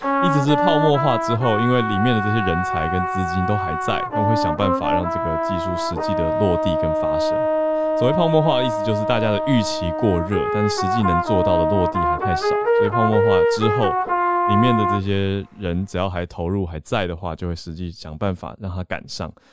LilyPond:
\new Staff \with { instrumentName = "trombone" } { \time 4/4 \tempo 4 = 128 cis'4 d'4 e'4 fis'4~ | fis'1~ | fis'8. d'4 c'8 d'8 e'4~ e'16~ | e'8. dis'2.~ dis'16~ |
dis'1~ | dis'2 gis'4 fis'8 f'8 | dis'4. f'8 fis'8 gis'8 ais'8 f'8 | ais'4 gis'8 fis'8 f'2 | }